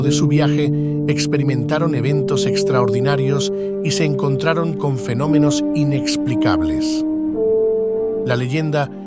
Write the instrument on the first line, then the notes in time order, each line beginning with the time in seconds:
tuba
0.00 D3
2.07 G3
5.24 D4
6.27 D#4
7.33 A3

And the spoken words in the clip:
de su viaje experimentaron eventos extraordinarios y se encontraron con fenómenos inexplicables. La leyenda